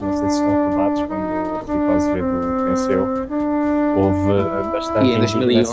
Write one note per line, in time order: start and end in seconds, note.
0.00 1.08 D4
1.08 1.63 D#4
1.66 2.18 D4
2.18 3.27 C4
3.28 4.35 D4
4.35 5.44 E4